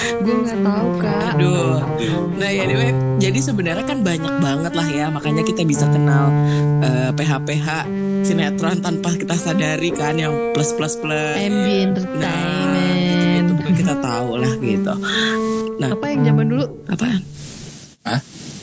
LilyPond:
\new Staff \with { instrumentName = "double bass" } { \time 4/4 \tempo 4 = 115 ais8 a8 g8 f8 dis8 d8 c8 dis8 | f8 g8 c2 c'4 | cis'4 d'4 a4 d4~ | d2. g4~ |
g2 c'4 ais4~ | ais2 b4 c'4 | cis'4 d'4. cis'8 b8 a8 | g4 a2 d4 | }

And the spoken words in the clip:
Gue nggak tahu kak. Aduh. Aduh. Nah ya anyway, jadi sebenarnya kan banyak banget lah ya makanya kita bisa kenal eh, PH-PH sinetron tanpa kita sadari kan yang plus plus plus. MG Iya. Nah, Entertainment. gitu-gitu bukan kita tahu lah gitu. Nah, Apa yang zaman dulu? apaan? Hah?